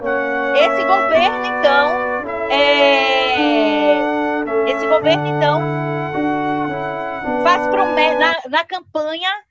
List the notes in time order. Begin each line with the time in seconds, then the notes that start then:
0.00 A#3 C#4 C#5 F#5
0.59 E5
1.12 B3 F#4 B4 D5
2.19 C#4 E4 A4
2.27 E5
3.33 D4 F#5
4.45 A3 C#4 E5
4.98 D3 D4 F#5
5.58 E4
6.13 D4 F#4
6.67 C#4 E4
7.22 B3 D4 B4
7.77 G#5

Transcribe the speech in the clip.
Esse governo, então, é... esse governo, então, faz promessa na, na campanha,